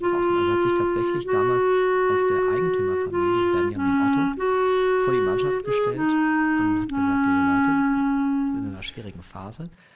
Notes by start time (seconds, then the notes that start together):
0.00 F4
1.24 F#4
3.09 F4
3.73 C#4
4.36 F#4
5.63 G#4
5.93 D#4
6.87 C#4